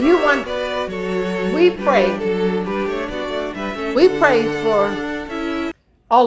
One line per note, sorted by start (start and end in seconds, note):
0.00 0.44 A#3
0.00 0.42 G4
0.00 0.45 C#5
0.00 0.45 E5
0.42 0.86 B3
0.42 1.74 F#4
0.42 0.89 B4
0.42 0.88 D5
0.86 1.75 F#3
0.86 1.77 A4
0.86 1.76 C#5
1.75 2.20 G3
1.75 3.74 D4
1.75 2.22 G4
1.75 2.18 B4
2.18 2.67 F#3
2.18 2.62 A4
2.18 2.64 A4
2.64 2.86 G3
2.64 3.08 G4
2.64 2.88 B4
2.86 3.08 A3
2.86 3.09 C#5
3.09 3.28 B3
3.09 3.55 F#4
3.09 3.53 D5
3.28 3.50 A3
3.54 3.74 G3
3.54 3.76 B4
3.54 3.97 E5
3.74 3.96 A3
3.74 3.96 C#4
3.74 5.72 A4
3.97 4.87 D3
3.97 5.29 D4
3.97 5.29 F#5
4.88 5.27 D4
5.27 5.71 C#4
5.27 5.72 E4
5.27 5.72 E5